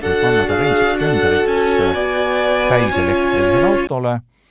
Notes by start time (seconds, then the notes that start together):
0.00 D4 F#4 A4 F#5
0.48 G#4 F5
0.99 A4 F#5
1.46 C#4 G#5
1.93 B3 D5
2.90 C#4 F4 C#5